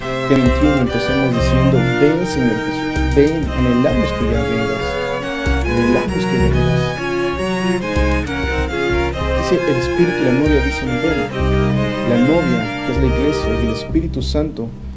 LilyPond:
<<
  \new Staff \with { instrumentName = "violin" } { \time 4/4 \tempo 4 = 138 e''4. f''8 g''4 dis''4 | f''4 g''2. | dis''2 f''2 | fis''4 gis''4 ais''4 gis''4~ |
gis''4 ais''4 gis''4 fis''4 | f''4 dis''4 gis''2 | g''4 f''4 dis''2 | f''2 dis''2 | }
  \new Staff \with { instrumentName = "violin" } { \time 4/4 c''2 d''4 c''4 | ais'1 | c''2 cis''2~ | cis''4 b'4 ais'4 dis''4 |
cis''2 c''4 ais'4 | gis'8 ais'8 c''2 ais'4~ | ais'4. gis'8 g'4 c''4~ | c''4 ais'2. | }
  \new Staff \with { instrumentName = "viola" } { \time 4/4 g'1 | f'4 dis'2.~ | dis'4 gis'2. | cis'4 f'4 fis'2 |
f'4 fis'8 f'8 dis'4 cis'8 dis'8 | f'4 gis'8 g'8 f'2 | dis'4 d'4 dis'2~ | dis'4 d'4 g'2 | }
  \new Staff \with { instrumentName = "cello" } { \time 4/4 c4 c'4 b4 c'4 | d'4 dis'2. | c'4 gis4 cis'4 b4 | ais4 gis4 fis4 b4 |
cis'4 fis4 gis4 ais8 c'8 | cis'4 c'4 f'4 d'4 | dis'4 ais4 c'8 ais8 gis8 g8 | gis8 f8 ais4 dis2 | }
>>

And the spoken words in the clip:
Que el 21 empecemos diciendo, ven Señor Jesús, ven, anhelamos que ya vengas, anhelamos que vengas. Dice el Espíritu y la novia dicen, ven. La novia, que es la iglesia, y el Espíritu Santo,